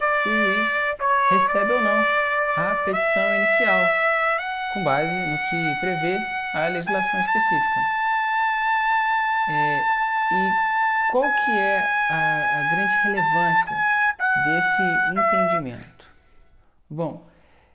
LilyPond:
\new Staff \with { instrumentName = "trumpet" } { \time 4/4 \tempo 4 = 123 d''2 cis''4 d''4~ | d''2 e''2~ | e''4 fis''2.~ | fis''2 gis''4 a''4~ |
a''1~ | a''2. gis''4~ | gis''2. a''4 | gis''4 fis''2 e''4 | }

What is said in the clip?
e o juiz recebe ou não a petição inicial, com base no que prevê a legislação específica. É, e qual que é a, a grande relevância desse entendimento? Bom,